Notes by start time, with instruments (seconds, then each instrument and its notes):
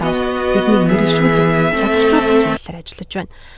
0.00 cello B3, viola B3, violin F#4 D#5
0.86 cello E3, violin G#4 E5
1.72 cello A3, viola C4, violin A4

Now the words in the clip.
авах, тэднийг мэрэгшүүлэх, чадахжуулах чиглэлээр ажиллаж байна.